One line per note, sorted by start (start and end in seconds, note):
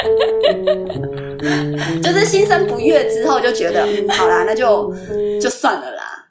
0.03 0.47 A3
0.47 0.93 F#3
0.94 1.40 C#3
1.40 1.85 D3
1.85 2.31 E3
2.32 2.78 G#3
2.78 3.68 A3
3.68 4.14 G#3
4.17 4.62 A3
4.62 4.84 G#3
4.84 5.07 F#3
5.08 5.50 G#3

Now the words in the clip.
就是心生不悦之后就觉得嗯好啦那就就算了啦。